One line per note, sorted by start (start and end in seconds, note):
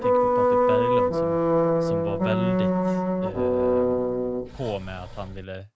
0.00 1.09 B3
1.09 2.19 E3
2.19 3.30 F#3
3.33 4.44 B2